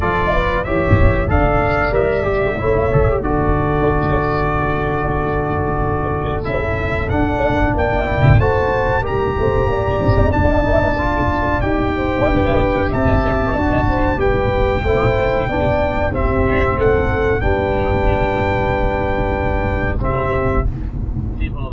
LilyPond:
<<
  \new Staff \with { instrumentName = "trumpet" } { \time 4/4 \tempo 4 = 93 d''4 e''4 f''4 e''4~ | e''4 d''2.~ | d''2 e''4 fis''4 | g''4 a''4 ais''2 |
a''2 g''2 | a''2 g''2~ | g''4 e''4 fis''4 g''4~ | g''2. e''4 | }
  \new Staff \with { instrumentName = "horn" } { \time 4/4 a'8 b'8 cis''4 d''2 | cis''4 a'2.~ | a'1 | d''4 c''4 ais'8 c''8 d''4~ |
d''2~ d''8 c''8 b'4 | e''4 d''8 c''8 b'4 c''4 | d''4 g'4 a'4 b'4~ | b'2. g'4 | }
  \new Staff \with { instrumentName = "trombone" } { \time 4/4 f'4 g'4 a'4 ais'8 g'8 | e'8 a'16 g'16 fis'2.~ | fis'2 e'4 d'4~ | d'8 e'8 fis'4 g'2 |
d'8 dis'8 f'4 g'2~ | g'4 fis'4 g'4 e'4 | d'4 c'2 d'4~ | d'2. c'4 | }
  \new Staff \with { instrumentName = "tuba" } { \time 4/4 f4 e4 d4 g4 | a4 d2.~ | d2 cis'4 d'4 | ais4 a4 g8 a8 ais8 c'8 |
d'2 dis'4 d'4 | c'4 d'4 g4 a4 | b4 c'4 a4 g4~ | g2. c4 | }
>>